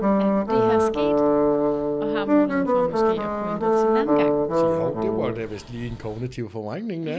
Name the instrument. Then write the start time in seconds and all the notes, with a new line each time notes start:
bassoon
0.00 G3
0.46 A3
0.93 D3
2.26 D4
2.48 C#4
2.65 B3
2.92 A3
3.16 G#3
3.59 A3
4.05 D3
4.48 E3
4.92 A2